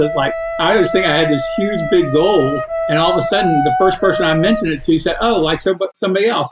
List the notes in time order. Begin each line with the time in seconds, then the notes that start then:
0.00 E5
1.99 D#5
2.67 E5
3.29 F#5
3.98 D#5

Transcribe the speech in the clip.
It's like, I was thinking I had this huge big goal. And all of a sudden, the first person I mentioned it to said, Oh, like so, somebody else.